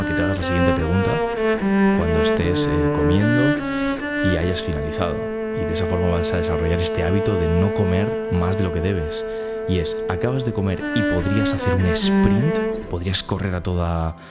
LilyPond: \new Staff \with { instrumentName = "cello" } { \time 4/4 \tempo 4 = 150 d'4 c'4 ais4. a8 | g4 a4 d2 | d'4 cis'4 d'4 a4~ | a1~ |
a1~ | a1~ | a2. d'4 | cis'4 b8 a8 g4 a4 | }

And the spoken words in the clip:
a que te hagas la siguiente pregunta cuando estés eh, comiendo y hayas finalizado. Y de esa forma vas a desarrollar este hábito de no comer más de lo que debes. Y es, acabas de comer y podrías hacer un sprint podrías correr a toda